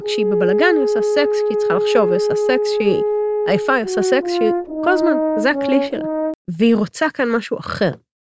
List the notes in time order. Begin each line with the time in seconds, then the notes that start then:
0.00 G#4
3.82 F#4
4.21 F4
4.67 D#4
5.47 C#4
5.93 D#4